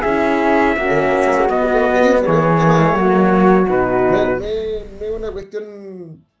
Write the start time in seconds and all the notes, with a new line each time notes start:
0.00 C#4 E4 G#4 E5
0.76 A#3 C#4 F#4
1.49 B3 D#5
2.23 E3 G#4 C#5
2.59 A#3
2.77 G#3
2.93 F#3 A#3 F#4
3.65 B2 D#4 B4